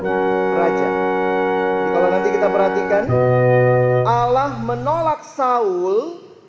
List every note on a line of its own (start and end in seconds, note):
0.00 3.05 F#3
0.00 3.07 C#4
0.00 3.06 A#4
0.00 3.08 F#5
3.07 4.08 B2
3.07 4.09 B3
3.07 4.12 F#4
3.07 4.10 D#5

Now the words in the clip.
raja. Jadi, kalau nanti kita perhatikan, Allah menolak Saul,